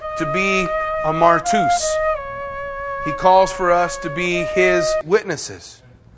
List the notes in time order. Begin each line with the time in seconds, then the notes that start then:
0.00 D#5
1.43 F5
1.79 D#5
2.15 C#5
4.31 D#5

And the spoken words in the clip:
to be a martus. He calls for us to be his witnesses.